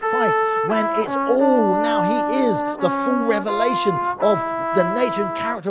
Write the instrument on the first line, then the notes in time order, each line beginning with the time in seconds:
trombone
0.01 A4
0.70 E4
1.06 C#4
1.39 D4
2.78 C#4
3.47 F4
4.21 E4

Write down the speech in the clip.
Christ, when it's all now, He is the full revelation of the nature and character